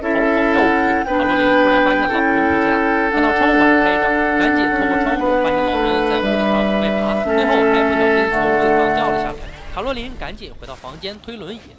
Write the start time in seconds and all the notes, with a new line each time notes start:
0.00 C#4 E4 A4 E5
0.53 F#5
1.04 B3 D4 B4 G5
2.08 C#4 E4 A4
3.10 D4 F#5
4.70 C#4
5.18 B3 B4
5.71 A3
6.21 G3 E5
7.24 A3 C#4 A4
8.28 D3 A3 F#5